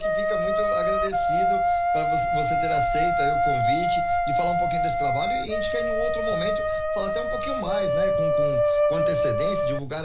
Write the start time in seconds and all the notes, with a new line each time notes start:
0.00 D#5
1.11 F5
5.48 D#5
7.63 D5